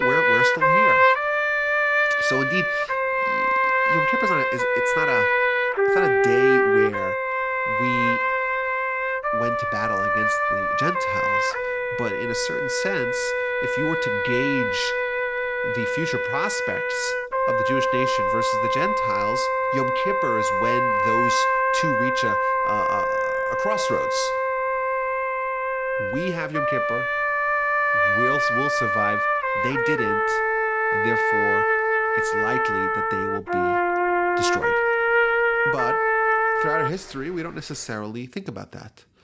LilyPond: \new Staff \with { instrumentName = "trumpet" } { \time 4/4 \tempo 4 = 52 b'8 c''8 d''4. c''4. | b'4 g'4 c''2 | d''4. c''8 b'2~ | b'2. c''4~ |
c''1~ | c''2. d''4~ | d''4. c''16 ais'16 a'2~ | a'4 f'4 ais'4 a'4 | }